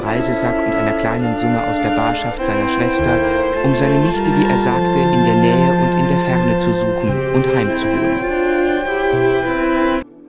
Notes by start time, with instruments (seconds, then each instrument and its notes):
0.00 cello C#4, viola E4, violin A4 E5
1.18 cello D4, viola D4, violin F5
2.37 cello C4, viola E4, violin C5 G5
2.93 cello A#3
3.54 cello A3, viola F4, violin A5
4.13 cello G3, violin A#4
4.71 cello F3, violin C5
7.07 cello C4, viola G4, violin G5
7.67 viola E4
8.22 cello D4, viola F4
8.85 cello E4, viola G4
9.41 cello C4, viola E4, violin B4